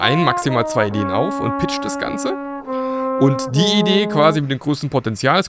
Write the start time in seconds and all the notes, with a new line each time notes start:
0.00 F4
0.45 D#4
0.90 C#4
2.64 C4
3.52 G#3